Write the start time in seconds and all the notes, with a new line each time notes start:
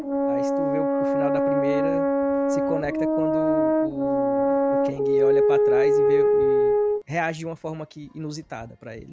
0.00 C#4
2.86 D#4
3.89 C#4
4.95 G#4